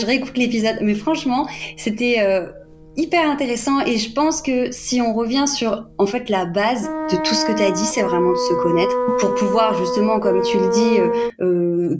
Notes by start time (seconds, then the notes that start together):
0.00 D#3
6.81 D#4
7.93 B3
10.21 A#3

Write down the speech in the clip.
je réécoute l'épisode. Mais franchement, c'était... Euh, hyper intéressant et je pense que si on revient sur en fait la base de tout ce que tu as dit, c'est vraiment de se connaître pour pouvoir justement, comme tu le dis, euh, euh,